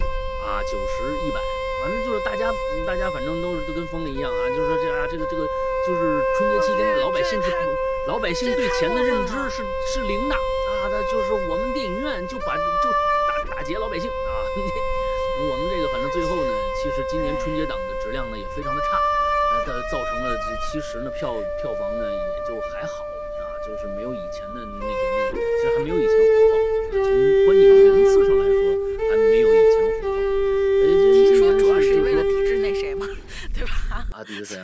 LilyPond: \new Staff \with { instrumentName = "viola" } { \time 4/4 \tempo 4 = 58 c''1 | b'4 c''2. | b'4 c''2. | d''4 c''2.~ |
c''2 d''4 dis''4 | d''1 | c''8 ais'8 a'4 g'2 | a'4 g'2. | }